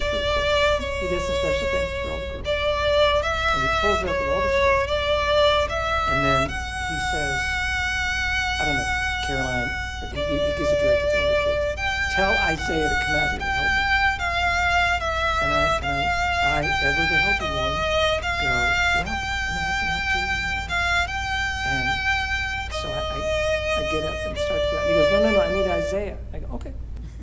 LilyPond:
\new Staff \with { instrumentName = "violin" } { \time 4/4 \tempo 4 = 74 d''4 cis''2 d''4 | e''4 cis''4 d''4 e''4 | fis''1~ | fis''8 d''2 g''4 fis''8~ |
fis''8 g''4 f''4 e''4 f''8~ | f''8 g''4 dis''4 f''4 g''8~ | g''4. f''8 g''2 | dis''2 d''2 | }